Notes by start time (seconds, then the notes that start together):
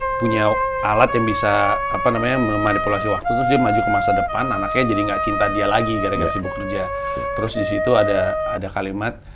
0.00 C5
1.07 C#5
2.13 D#5
3.23 F5
4.27 D#5
6.42 C#5
7.52 D#5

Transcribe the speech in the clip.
punya alat yang bisa apa namanya memanipulasi waktu terus dia maju ke masa depan anaknya jadi nggak cinta dia lagi gara-gara Iya. sibuk kerja terus di situ ada ada kalimat